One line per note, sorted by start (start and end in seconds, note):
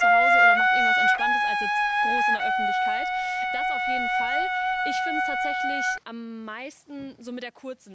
0.00 0.56 F5
0.56 1.16 F#5
1.18 2.38 G#5
2.39 5.98 F#5